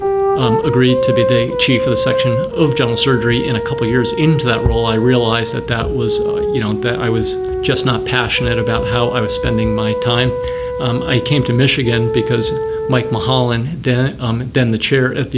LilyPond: \new Staff \with { instrumentName = "horn" } { \time 4/4 \tempo 4 = 142 g'4 a'8 ais'8 c''4. b'8 | c''2 ais'2~ | ais'1~ | ais'4.~ ais'16 gis'2 fis'16~ |
fis'2.~ fis'8. b'16~ | b'1~ | b'1 | a'1 | }